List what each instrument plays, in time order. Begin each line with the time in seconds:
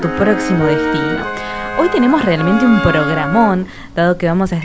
0.00 bassoon C4, cello D#4, trumpet G#4, oboe F#5
0.58 bassoon A#3, trumpet A#4
1.19 bassoon G#3, cello G#4, trumpet C5
2.36 bassoon C#4, trumpet C#5, oboe F5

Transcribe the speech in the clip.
tu próximo destino. Hoy tenemos realmente un programón, dado que vamos a,